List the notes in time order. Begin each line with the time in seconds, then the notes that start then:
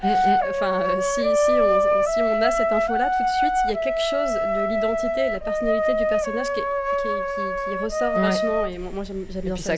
0.00 F#5
0.41 C#5
1.22 D5
2.06 E5
2.87 F#5
3.73 E5
5.40 D#5
6.23 C#5
7.87 D#5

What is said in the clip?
Mm, mm. Enfin, si, si, on, si on a cette info-là, tout de suite, il y a quelque chose de l'identité et de la personnalité du personnage qui, qui, qui, qui ressort vachement et moi, j'aime bien et puis ça.